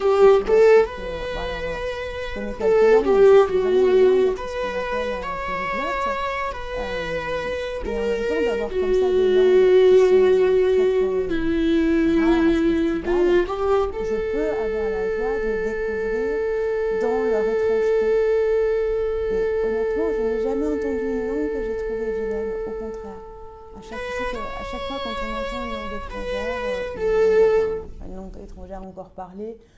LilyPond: \new Staff \with { instrumentName = "viola" } { \time 4/4 \tempo 4 = 69 g'8 a'8 b'2 a'8 g'8 | fis'4 b'4 cis''4. b'8~ | b'4 ais'4 fis'2~ | fis'4 e'2 f'8 g'8 |
a'1~ | a'1~ | a'2.~ a'8 b'8 | cis''2 b'4 a'4 | }